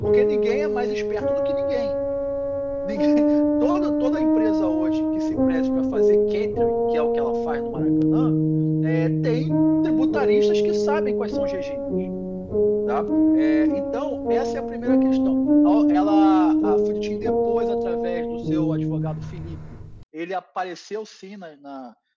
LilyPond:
\new Staff \with { instrumentName = "tuba" } { \time 4/4 \tempo 4 = 101 gis2 cis'2~ | cis'4 d'2 dis'4~ | dis'4 c'4 gis4 ais4~ | ais4 dis2. |
dis'4 gis2 cis'4 | fis4 gis4 dis'4 cis'4 | ais4 c'4 d'4 dis'4 | gis4 ais2 dis4 | }